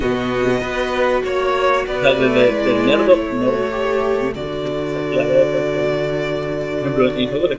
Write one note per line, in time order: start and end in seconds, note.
0.00 0.61 B2
0.00 0.62 B3
0.00 0.60 F#4
0.00 1.21 D#5
0.60 1.22 B3
0.60 2.46 F#4
0.60 1.22 B4
1.24 1.85 A#3
1.24 1.86 C#5
1.24 1.87 C#5
1.86 2.16 B3
1.86 3.09 B4
1.86 3.10 D5
2.16 2.47 A3
2.46 3.10 G#3
2.46 3.39 E4
3.09 4.35 A3
3.09 7.57 A4
3.09 4.33 C#5
3.42 3.70 F#4
3.70 4.32 G4
4.34 7.57 D3
4.34 7.57 F#4
4.34 7.57 D5